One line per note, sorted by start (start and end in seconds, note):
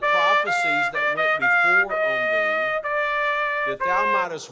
0.01 0.46 D5
0.46 0.93 F5
0.94 1.16 D5
1.16 1.40 D#5
1.40 1.87 F5
1.89 2.83 D#5
2.83 3.77 D5
3.79 4.25 C5